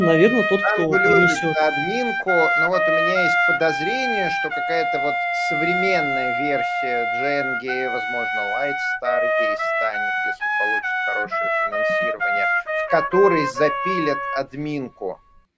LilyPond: \new Staff \with { instrumentName = "trumpet" } { \time 4/4 \tempo 4 = 133 dis''2 f''4 g''4~ | g''4 f''4 dis''4 f''4 | g''2 f''2~ | f''1~ |
f''4 fis''2. | dis''4~ dis''16 e''8. fis''4 gis''4 | fis''4 e''4 dis''4 f''4 | dis''8 cis''8 c''4 cis''2 | }